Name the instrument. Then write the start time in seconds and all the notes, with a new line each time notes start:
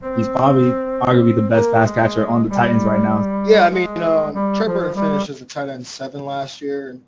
bassoon
0.01 C4
1.53 A#3
1.83 G#3
2.50 G3
3.70 G#3
4.34 G3
4.66 F3
4.95 G3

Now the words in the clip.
He's probably arguably the best pass catcher on the Titans right now. Yeah, I mean, um, Trey Burton finished as a tight end seven last year in,